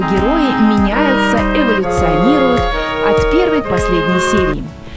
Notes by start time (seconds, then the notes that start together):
0.00 G#3 C4 D#4 G#4
0.90 G3 D#4 A#4 D#5
1.37 C5
1.80 F3 G#4 C#5 F5
2.71 D#3 A#4 D#5
3.63 G#3 G#4 C5
4.08 F#4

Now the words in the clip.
герои меняются, эволюционируют от первой к последней серии.